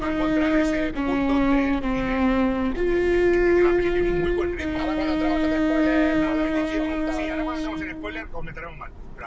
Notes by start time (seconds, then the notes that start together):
0.00 D#4
0.95 C#4
1.82 C4
2.76 F4
4.57 D#4